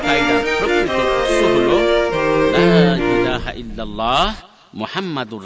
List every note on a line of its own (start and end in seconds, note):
0.00 0.41 A#3
0.00 0.42 D4
0.00 0.86 A#4
0.00 0.44 F5
0.41 0.62 D#4
0.41 0.64 D#4
0.41 0.66 G5
0.65 0.86 D4
0.65 0.86 F4
0.65 0.86 F5
0.86 1.07 C4
0.86 1.26 G4
0.86 1.71 C5
0.86 1.70 D#5
1.07 1.27 A#3
1.26 1.69 A3
1.26 2.10 F4
1.70 2.12 A#3
1.70 2.52 A#4
1.70 2.10 D5
2.10 2.54 D#3
2.10 2.55 G4
2.10 2.95 C5
2.52 2.97 F3
2.52 2.76 F4
2.52 2.95 A4
2.77 2.95 D#4
2.95 3.39 A#2
2.95 3.37 D4
2.95 3.40 F4
2.95 3.40 A#4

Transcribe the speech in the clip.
কায়দার প্রকৃত উৎস হল মোহাম্মদুর